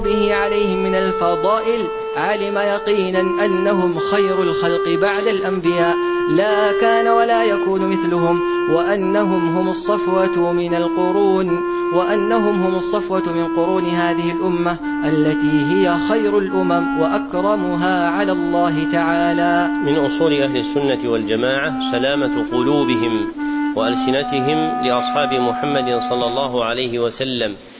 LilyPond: \new Staff \with { instrumentName = "clarinet" } { \time 4/4 \tempo 4 = 72 a'2.~ a'8. f'16~ | f'8. g'2 f'4 g'16~ | g'8. f'8 e'8 f'4 e'4 f'16~ | f'8. e'4 f'2 e'16~ |
e'4.~ e'16 d'2 cis'16~ | cis'8. d'2.~ d'16~ | d'2 c'8 d'8 e'4 | d'8 c'8 b2. | }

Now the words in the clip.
به عليهم من الفضائل علم يقينا انهم خير الخلق بعد الانبياء لا كان ولا يكون مثلهم وانهم هم الصفوه من القرون وانهم هم الصفوه من قرون هذه الامه التي هي خير الامم واكرمها على الله تعالى. من اصول أهل السنة والجماعه سلامه قلوبهم والسنتهم لاصحاب محمد صلى الله عليه وسلم